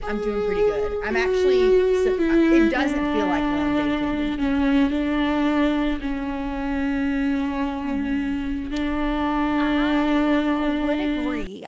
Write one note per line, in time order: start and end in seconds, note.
0.02 1.10 G#4
1.10 2.18 F#4
2.18 2.73 E4
2.75 4.38 D4
4.38 4.90 C#4
4.90 5.99 D4
6.00 8.70 C#4
8.70 11.43 D4